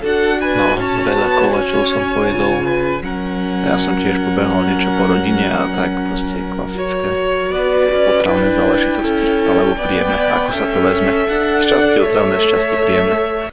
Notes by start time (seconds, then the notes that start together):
0.00 D4 F#4 A4 F#5
0.40 B4 G#5
0.76 C#4 C#5 A5
1.13 B3
1.52 C#4 G#5
2.27 C#3 F4
2.65 B4
3.01 F#3 C#4 A#4 F#5
6.75 F#4 C#5
7.50 B3 B4 D5
7.93 C#4
8.25 D4 E4 G5
9.02 C#4 A4
9.76 B3 B4 D5
10.50 C#4 A4 E5
11.27 D4 F#5
11.65 D5
12.00 A3 C#5 E5